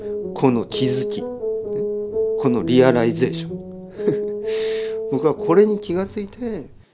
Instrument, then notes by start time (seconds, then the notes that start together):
tuba
0.00 G#3
0.22 F#3
0.71 G#3
1.18 B3
1.40 A3
1.64 G#3
2.12 A3
2.59 E3
3.48 F#3
3.96 G#3
4.42 A3
5.36 G#3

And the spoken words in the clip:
この気づき、ね、この realization。僕はこれに気がついて